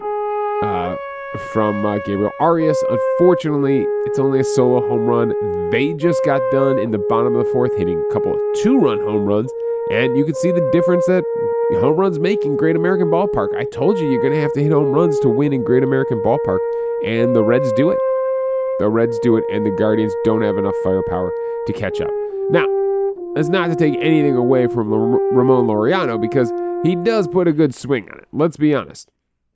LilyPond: \new Staff \with { instrumentName = "horn" } { \time 4/4 \tempo 4 = 70 gis'4 cis''2 c''4 | gis'2. c''4 | gis'2. ais'4 | c''4 ais'4 gis'2 |
ais'4 gis'4 ais'2 | c''2 ais'2~ | ais'4. gis'8 g'4 f'4~ | f'4 g'4 f'2 | }